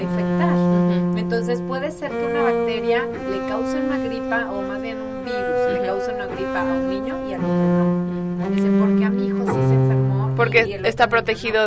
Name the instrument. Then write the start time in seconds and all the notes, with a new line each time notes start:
double bass
0.00 F3
2.10 A#3
3.16 C4
5.24 B3
6.34 C4
7.38 F3
8.43 G3
9.51 C3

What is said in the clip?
a infectar. Entonces puede ser que una bacteria le cause una gripa o más bien un virus le cause una gripa a un niño y al otro no. Dicen, ¿por qué a mi hijo sí se enfermó? Porque está protegido